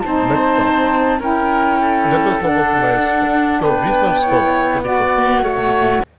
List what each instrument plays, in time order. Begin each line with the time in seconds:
0.00 cello C4, saxophone D#4, oboe C5, flute A5
1.19 cello C#4, saxophone E4, oboe A#4, flute G5
1.80 oboe A4
2.41 cello D4, saxophone D4, flute F#5
3.62 cello B3, oboe B4, flute G5
4.21 saxophone E4, oboe C#5
4.83 saxophone F#4, oboe D5, flute F#5
5.39 cello A3, oboe C#5